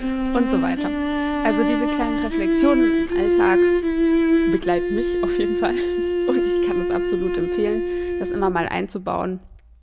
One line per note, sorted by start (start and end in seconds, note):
0.00 0.77 C4
0.77 2.30 D4
2.30 3.07 E4
3.09 3.82 F4
3.82 4.59 E4
4.63 8.66 F4